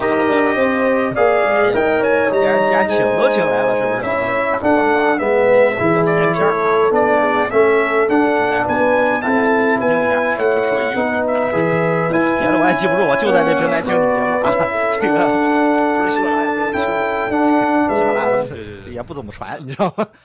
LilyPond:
<<
  \new Staff \with { instrumentName = "trumpet" } { \time 4/4 \tempo 4 = 104 dis''2 f''4 g''8 gis''8 | ais''4 gis''2 e''4 | fis''4 e''4. d''8 cis''4 | d''4 e''4 fis''4 gis''4 |
a''4 gis''4 fis''4. e''8~ | e''4 gis''2 fis''8. e''16 | d''4 e''4 fis''2 | a''4 g''4 fis''4 e''4 | }
  \new Staff \with { instrumentName = "horn" } { \time 4/4 ais'4 c''4 d''4 dis''8 cis''8~ | cis''4 c''2 cis''4 | a'4 b'4 gis'4 a'4~ | a'8 gis'8 a'2 b'4 |
a'4 b'4 cis''4 b'4~ | b'2 cis''2 | b'4. a'2~ a'8~ | a'2. b'4 | }
  \new Staff \with { instrumentName = "trombone" } { \time 4/4 g'2 gis'4 ais'4 | dis'2. e'4 | d'4 b4 e'2 | d'4 cis'4 d'2 |
e'2. dis'4 | gis'4 e'2 cis'4 | fis'4 e'4 d'2~ | d'4 e'4 d'4. b8 | }
  \new Staff \with { instrumentName = "tuba" } { \time 4/4 dis'8 d'8 c'4 ais8 gis8 dis'4 | g4 gis2 cis'4 | d'4 gis4 e4 a4 | b4 a4 d'4 b4 |
c'4 b4 a4 b4 | e4 e'8 dis'8 cis'4 ais4 | b4 cis'4 d'2~ | d'4 cis'4 d'4 gis4 | }
>>